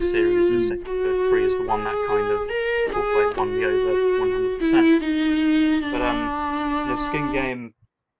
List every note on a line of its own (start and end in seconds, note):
0.00 0.83 F4
0.86 1.68 F#4
1.68 2.49 G#4
2.49 2.91 A#4
2.92 3.34 G#4
3.34 4.59 F#4
4.60 5.00 E4
5.00 5.81 D#4
5.81 7.48 D4